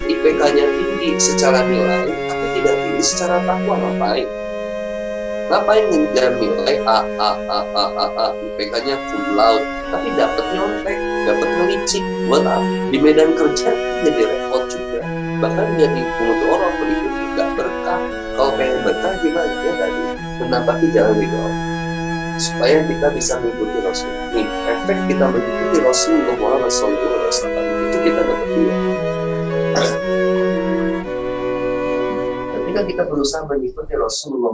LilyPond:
<<
  \new Staff \with { instrumentName = "violin" } { \time 4/4 \tempo 4 = 58 cis''4. dis''8 f''4 dis''4~ | dis''1~ | dis''8 f''4 fis''4 gis''4 ais''8~ | ais''8 fis''2 gis''4.~ |
gis''4. fis''2 gis''8~ | gis''2~ gis''8 fis''4.~ | fis''8 e''4 dis''4 e''4 dis''8~ | dis''8 cis''4. b'2 | }
  \new Staff \with { instrumentName = "violin" } { \time 4/4 gis'4 ais'8 c''8 cis''2 | c''1~ | c''8 cis''2 b'4 ais'8~ | ais'8 dis''2 b'4.~ |
b'8 cis''2 b'4.~ | b'2.~ b'8 cis''8~ | cis''4. b'2~ b'8~ | b'4 ais'4 fis'2 | }
  \new Staff \with { instrumentName = "viola" } { \time 4/4 f'4 fis'4 gis'4 ais'4 | gis'1~ | gis'4. cis'8 dis'8 f'4 fis'8~ | fis'2~ fis'8 e'4.~ |
e'2~ e'8 dis'4 e'8~ | e'2. dis'8 cis'8~ | cis'8 fis'2 e'4 fis'8 | gis'4 fis'8 e'8 d'2 | }
  \new Staff \with { instrumentName = "cello" } { \time 4/4 cis'4 fis4 cis4 fis4 | gis1~ | gis8 cis'4 ais4 gis4 fis8~ | fis8 b2 e4 e'8 |
dis'8 cis'8 b8 a4 b4 e8~ | e2~ e8 b4 ais8 | fis8 gis8 ais8 b8 ais8 gis4 fis8 | e4 fis4 b,2 | }
>>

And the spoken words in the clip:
IPK-nya tinggi secara nilai, tapi tidak tinggi secara takwa ngapain? Ngapain ngejar nilai A, A, A, A, A, A, IPK-nya cum laude, tapi dapat nyontek, dapat ngelicik. Buat apa? Di medan kerja itu jadi repot juga. Bahkan jadi orang berikutnya, nggak berkah. Kalau pengen berkah gimana? Ya tadi, menapaki jalan ridho supaya kita bisa mengikuti Rasul. Nih, efek kita mengikuti Rasulullah Muhammad SAW itu kita dapat dua. Ketika kita berusaha mengikuti Rasulullah